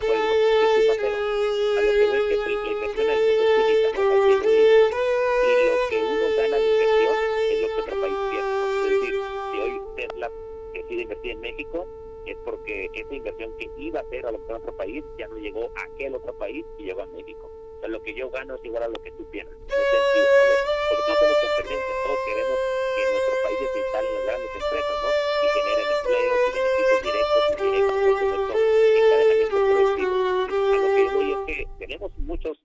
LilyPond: \new Staff \with { instrumentName = "violin" } { \time 4/4 \tempo 4 = 61 a'4 gis'2 a'4 | g'8 a'8 b'4 a'2 | g'2 a'2~ | a'1~ |
a'1 | cis''4 d''4 c''2~ | c''4 d''4. b'8 c''8 d''8 | g'4 a'4 g'8 fis'8 g'4 | }